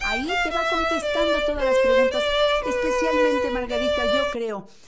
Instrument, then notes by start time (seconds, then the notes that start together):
violin
0.00 G5
0.28 F5
0.50 E5
1.02 D5
1.59 C5
2.11 D5
2.62 B4
3.69 D5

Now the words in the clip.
Ahí te va contestando todas las preguntas, especialmente Margarita, yo creo